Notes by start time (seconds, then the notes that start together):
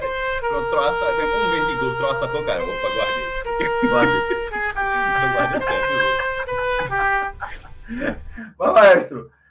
0.00 C5
0.42 A#4
2.58 C5
3.45 A#4
4.51 G#4
4.75 G4
5.59 C5
6.46 B4
6.89 G4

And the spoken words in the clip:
É, Troá, um mês de gol, Troá Sapão, cara, opa, guardei. Guardei. Se eu guardei certo. Mas, maestro,